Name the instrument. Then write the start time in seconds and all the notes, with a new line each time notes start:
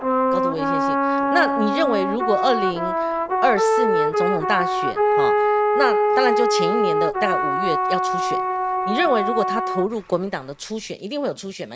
trombone
0.00 C4
0.55 C#4
2.19 F#4
2.75 E4
3.29 F#4
3.56 A4
4.12 G#4
4.40 F#4
4.95 G#4
7.13 F#4